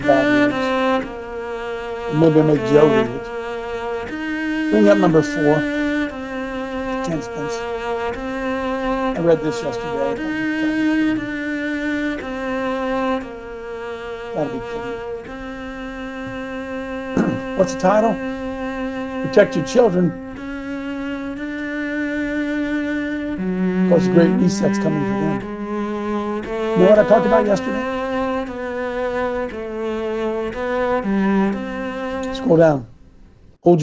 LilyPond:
\new Staff \with { instrumentName = "cello" } { \time 4/4 \tempo 4 = 59 d'8 c'8 ais4. a8 ais4 | dis'4 d'4 c'4 ais4 | c'4 ais4 dis'4 d'4 | c'4 ais2 c'4~ |
c'1 | cis'4 d'2 fis4 | g4 gis4 a8 b8 c'4 | b4 a4 b8 g8 c'4 | }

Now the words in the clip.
bad words. Or maybe I'll make Joe read it. Bring up number four. Ken Spence. I read this yesterday. I thought, you gotta be kidding me. Gotta be kidding me. What's the title? Protect your children because the great reset's coming for them. You know what I talked about yesterday? Scroll down. Hold